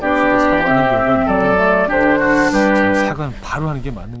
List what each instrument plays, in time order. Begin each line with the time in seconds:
0.00 bassoon B3, clarinet D4, oboe G4, flute D5
0.64 bassoon C4, clarinet C4, flute E5
1.25 bassoon F#3, oboe A4, flute D5
1.56 clarinet A3
1.87 bassoon D3, clarinet D4, oboe G4, flute C5
2.19 oboe F#4
2.51 bassoon G3, oboe G4, flute B4